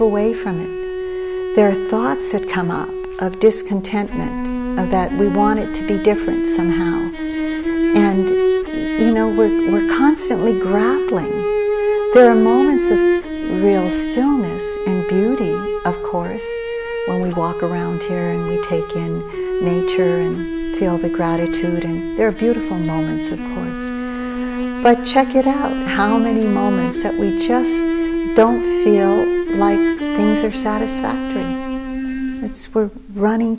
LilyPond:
\new Staff \with { instrumentName = "viola" } { \time 4/4 \tempo 4 = 59 fis'1 | b4 cis'8 dis'8 e'4 dis'8 e'8 | fis'8 dis'8 e'4 fis'4 gis'4 | fis'8 f'8 dis'4 gis'2 |
ais'4 gis'2 fis'4 | e'2 dis'4 b4~ | b4 c'4 b8 e'4. | f'4 e'8 d'8 c'2 | }